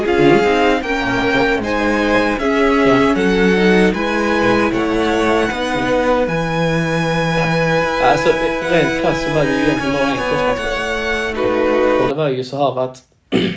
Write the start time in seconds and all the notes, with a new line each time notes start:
0.00 C#4 F4 G#4
0.06 F5
0.43 C4 D#4
0.81 A#3 C#4 A#4 G5
1.58 G#3 D#4 C5 G#5
2.37 C#4 G#4 E5
3.15 F#3 A4 F#5
3.56 D#4
3.93 G#3 E4 B4 G#5
4.71 A3 C#5 F#5
5.48 B3 D#4 B4
6.27 E3 E4 G#5
7.83 E4
8.61 F#5
9.03 G#5
9.39 D#4
9.79 C#4 C#5
10.17 B3
10.56 A3 F#5
11.33 D#4 F#4 B4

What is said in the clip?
Mm. Andra korsbandsskadan kom. Ja. Tredje korsbandsskadan kom. ja. Alltså, rent krasst så var det ju egentligen bara en korsbandsskada. Okej. För det var ju så här att